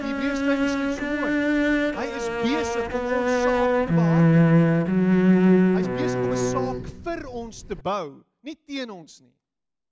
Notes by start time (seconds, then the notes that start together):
0.00 C#4
0.99 D4
1.93 A#3
2.90 B3
3.88 E3
4.87 F#3
5.83 B2